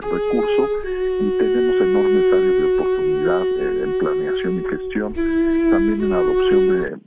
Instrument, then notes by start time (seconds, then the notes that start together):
viola
0.02 G#4
0.83 F#4
5.16 E4
5.99 F#4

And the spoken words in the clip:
del recurso y tenemos enormes áreas de oportunidad eh, en planeación y gestión, también en adopción de